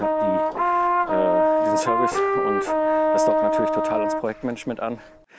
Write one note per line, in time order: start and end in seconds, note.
0.00 0.53 D#4
0.57 1.07 F4
1.07 1.85 D#4
1.85 2.11 F4
2.14 2.66 G4
2.67 4.24 D#4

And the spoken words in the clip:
habe die, äh, diesen Service und das dockt natürlich total ans Projektmanagement an.